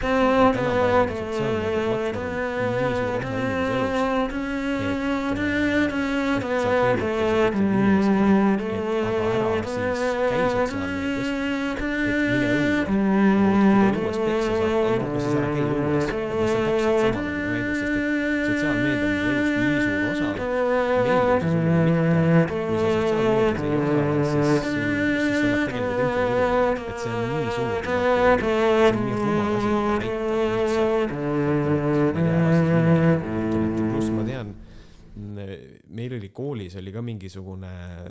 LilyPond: \new Staff \with { instrumentName = "cello" } { \time 4/4 \tempo 4 = 56 c'8 b8 a4 b4 c'4 | cis'4 d'8 cis'8 b8 a8 g4 | a4 b4 cis'4 d'4 | g4 a4 d4 a4 |
d'2. b4 | e4 a4 d4 d'4 | b4 ais4 b8 a8 gis4 | a4 d4 e4 a,4 | }